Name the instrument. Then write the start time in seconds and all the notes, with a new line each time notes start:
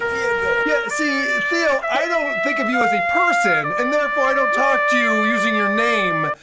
trumpet
0.00 A#4
0.90 D5
1.81 E5
2.72 F5
3.63 D5